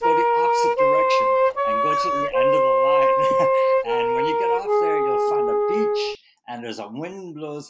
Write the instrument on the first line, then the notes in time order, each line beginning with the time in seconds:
saxophone
0.01 A#4
0.76 C5
1.54 C#5
2.32 C5
3.84 A#4
4.62 G#4